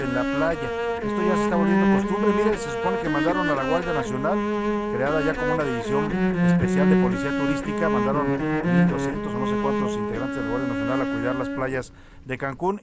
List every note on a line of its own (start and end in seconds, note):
0.00 0.51 C#4
0.52 1.01 A#3
1.01 1.52 G#3
1.52 2.02 G3
2.02 2.53 G#3
2.54 3.05 A#3
3.05 3.31 D#4
3.31 3.57 D4
3.57 3.82 C4
3.82 4.04 A#3
4.04 5.06 G#3
5.08 5.34 C#4
5.35 5.60 B3
5.60 5.85 A#3
5.85 6.10 G#3
6.12 6.34 F#3
6.34 6.59 F3
6.62 7.12 F#3
7.12 7.62 C#4
7.65 8.14 G#3
8.14 8.39 C#3
8.39 8.64 D#3
8.64 8.89 F3
8.90 9.12 C#3
9.12 10.14 G#3
10.16 11.68 C#4